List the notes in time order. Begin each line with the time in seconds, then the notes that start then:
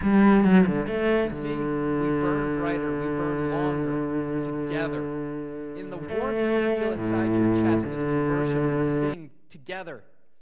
0.02 G3
0.44 F#3
0.66 D3
0.86 A3
1.30 D3
6.08 A3
6.96 A2
7.84 D3